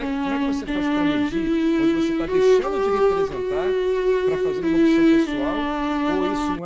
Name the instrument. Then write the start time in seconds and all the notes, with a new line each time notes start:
viola
0.00 C#4
0.67 D4
1.31 E4
2.27 F#4
2.62 G4
3.32 F#4
4.62 E4
5.26 D4